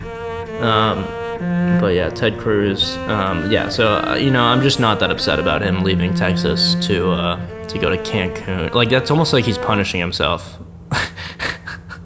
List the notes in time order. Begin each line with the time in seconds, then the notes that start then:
0.01 A#3
0.46 A3
0.93 A#3
1.40 F3
1.87 A#2
2.81 C4
3.27 D4
3.77 D#4
4.23 D4
4.70 A#3
5.19 C4
5.62 F3
7.48 A3
8.45 A#3
9.37 B3